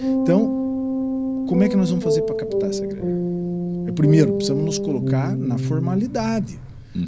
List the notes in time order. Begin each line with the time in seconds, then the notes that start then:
0.00 C4
1.52 B3
2.02 A3
2.49 G3
3.00 F3
4.01 G3
4.99 C3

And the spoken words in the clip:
Então, como é que nós vamos fazer para captar essa grana? É primeiro, precisamos nos colocar na formalidade. Uhum.